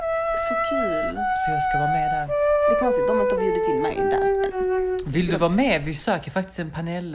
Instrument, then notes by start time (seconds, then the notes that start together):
flute
0.00 E5
1.14 F#5
2.27 D5
2.83 B4
3.37 A4
3.94 G4
4.49 F#4